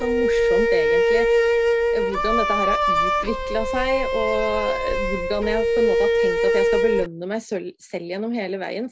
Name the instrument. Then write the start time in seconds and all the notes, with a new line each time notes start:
viola
0.00 A#4
2.14 D5
3.25 C5
5.41 A#4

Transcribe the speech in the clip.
sånn morsomt egentlig hvordan dette her har utvikla seg, og hvordan jeg på en måte har tenkt at jeg skal belønne meg selv gjennom hele veien.